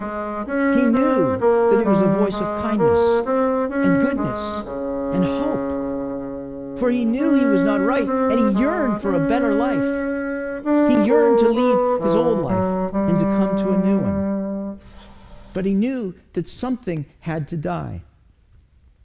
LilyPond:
\new Staff \with { instrumentName = "bassoon" } { \time 4/4 \tempo 4 = 130 gis4 cis'4 c'4 ais4 | g4 gis4 ais4 c'4 | cis'4 gis4 cis2~ | cis2.~ cis8 cis'8~ |
cis'4. c'4 gis4 cis'8~ | cis'2. d'4 | ais4 b4 e4 fis4 | g1 | }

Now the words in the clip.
he knew that it was a voice of kindness and goodness and hope. For he knew he was not right and he yearned for a better life. He yearned to leave his old life and to come to a new one. But he knew that something had to die.